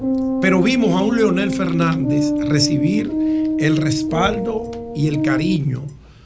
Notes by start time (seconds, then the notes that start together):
0.00 C4
2.03 D4
3.07 D#4
4.10 A#3
5.11 D#4